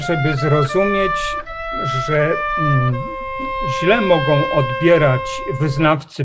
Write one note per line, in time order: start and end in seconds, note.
0.00 0.36 F5
0.36 0.68 E5
0.68 1.42 D5
1.45 2.18 E5
2.18 2.92 D5
2.92 5.88 C5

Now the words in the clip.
żeby zrozumieć, że mm, źle mogą odbierać wyznawcy